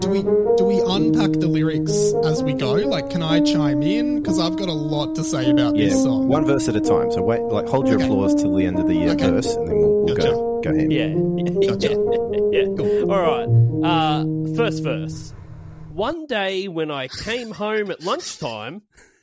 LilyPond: \new Staff \with { instrumentName = "tuba" } { \time 4/4 \tempo 4 = 127 g8 gis8 ais4 dis2 | gis8 ais8 c'8 gis8 cis'4 d'4~ | d'4 dis'2~ dis'8 d'8~ | d'8 c'4 dis'4 ais4.~ |
ais8 c'4 d'4 dis'8 d'8 c'8 | ais8 gis4 ais4 dis4 f8~ | f8 g8 gis8 ais8 gis8 g8 gis8 f8 | ais8 ais,8 dis2. | }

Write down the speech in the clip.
do we do we unpack the lyrics as we go? Like can I chime in because I've got a lot to say about Yeah, this song. one verse at a time. So wait, like hold your Okay. applause till the end of the uh, Okay. verse, and then we'll we'll Gotcha. go go ham. yeah, Gotcha. yeah, yeah. Cool. All right. Uh, first verse. One day when I came home at lunchtime,